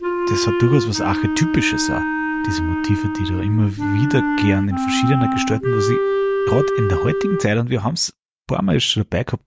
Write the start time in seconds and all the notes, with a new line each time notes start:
0.00 F4
0.90 D#4
3.77 D4
4.67 C4
5.61 G4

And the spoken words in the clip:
Das hat durchaus was Archetypisches auch, diese Motive, die da immer wiederkehren in verschiedener Gestalten, was ich gerade in der heutigen Zeit, und wir haben es ein paar Mal schon dabei gehabt,